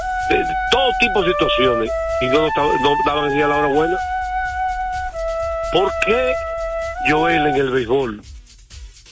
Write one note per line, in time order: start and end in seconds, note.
0.00 1.21 F#5
1.21 1.82 D5
1.86 2.47 E5
2.47 3.08 A5
3.12 3.72 G#5
3.72 5.11 F#5
5.12 6.95 E5
6.95 7.57 F#5